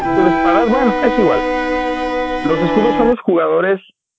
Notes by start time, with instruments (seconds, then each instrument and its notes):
0.00 bassoon E4, viola E4 B4, flute G5
0.65 bassoon B3, viola D#4, flute F#5
2.49 bassoon E3, viola D4, flute G#5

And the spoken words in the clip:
Los espadas, bueno, es igual. Los escudos son los jugadores